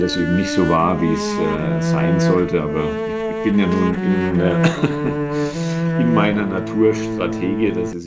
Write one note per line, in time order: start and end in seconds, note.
0.00 0.79 D4
0.80 1.59 G#3
1.59 2.38 E3
2.39 3.54 A3
3.54 3.93 G#3
3.95 4.35 F#3
4.35 4.75 E3
4.75 5.53 D3
5.53 6.32 E3
6.36 7.93 A2